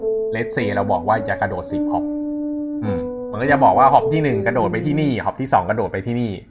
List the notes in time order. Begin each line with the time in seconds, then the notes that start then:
0.00 A3
0.56 B3
1.15 C#4
1.70 D4
2.84 B3
3.43 C4
3.74 B3
3.98 A3
4.29 G3
4.57 F3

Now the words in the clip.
let's say เราบอกว่าจะกระโดดสิบ hop อืม มันก็จะบอกว่า hop ที่หนึ่งกระโดดไปที่นี่ hop ที่สองกระโดดไปที่นี่